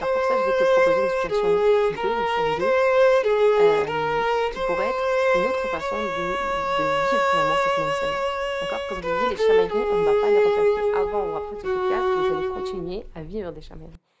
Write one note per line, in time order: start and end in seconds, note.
0.00 1.29 C5
1.29 1.93 G#4
1.96 2.59 A#4
2.59 3.23 C5
3.23 3.87 G#4
3.87 4.51 A#4
4.55 5.79 C5
5.79 9.02 C#5
9.02 9.34 B4
9.37 9.69 A4
9.69 11.62 G#4
11.62 12.91 F#4